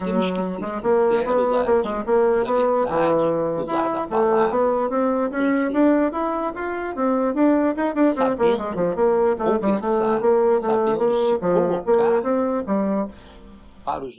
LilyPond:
\new Staff \with { instrumentName = "bassoon" } { \time 4/4 \tempo 4 = 147 fis4. gis8 ais4 b4 | ais8 gis8 ais4 b4 e4~ | e4 e'4 a4 b4 | c'4 cis'4 d'4 e'4 |
f'4 c'4 d'4 dis'8 d'8 | c'8 ais8 gis8 f8 ais4 a8 g8 | a4 ais4 a4 ais4 | f4 ais4 c'4 g4 | }